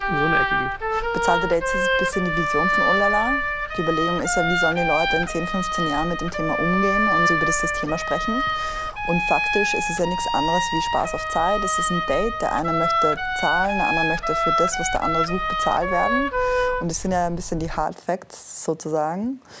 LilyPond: \new Staff \with { instrumentName = "oboe" } { \time 4/4 \tempo 4 = 114 g'4. a'8 ais'4 c''4 | d''2. dis''4 | f''4 g''4 dis''2 | d''2. dis''4~ |
dis''4 gis''2 ais''4~ | ais''4 dis''2. | e''4 fis''4 gis''4 e''4 | fis''8 e''8 dis''4 cis''4 b'4 | }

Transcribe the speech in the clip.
in so eine Ecke geht? Bezahlte Dates ist ein bisschen die Vision von Olala. Die Überlegung ist ja, wie sollen die Leute in 10, 15 Jahren mit dem Thema umgehen und über das Thema sprechen. Und faktisch ist es ja nichts anderes wie Spaß auf Zeit. Es ist ein Date. Der eine möchte zahlen, der andere möchte für das, was der andere sucht, bezahlt werden. Und das sind ja ein bisschen die Hard Facts sozusagen.